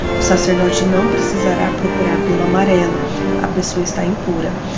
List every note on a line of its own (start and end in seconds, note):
0.00 0.43 A3
0.00 0.88 F4
0.00 0.47 C5
0.00 0.46 F5
0.43 0.87 A#3
0.43 0.89 D5
0.50 0.67 A#4
0.67 0.89 A4
0.89 1.13 D#4
0.89 1.33 G4
0.89 1.13 G4
0.89 1.33 A#4
1.13 1.34 D4
1.13 1.34 F4
1.33 1.78 C4
1.33 1.78 D#4
1.33 1.55 A4
1.33 1.79 C5
1.57 1.78 F#4
1.78 2.24 G3
1.78 2.23 D4
1.78 2.67 G4
1.78 2.24 A#4
2.23 2.68 C3
2.23 2.67 D#4
2.23 3.13 A4
2.68 3.10 D3
2.68 2.88 D4
2.68 3.10 F#4
2.88 3.09 C4
3.09 3.54 G3
3.09 3.53 A#3
3.09 3.54 D4
3.09 3.58 G4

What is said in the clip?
o sacerdote não precisará procurar pelo amarelo, a pessoa está impura.